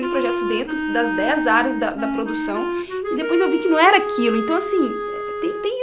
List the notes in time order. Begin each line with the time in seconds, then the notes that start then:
0.00 F4
0.64 D#4
1.94 C#4
2.23 D#4
2.52 F4
2.88 F#4
3.02 G#4
3.19 A#4
3.83 G#4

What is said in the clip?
de projetos dentro das 10 áreas da, da produção. E depois eu vi que não era aquilo. Então, assim, tem, tem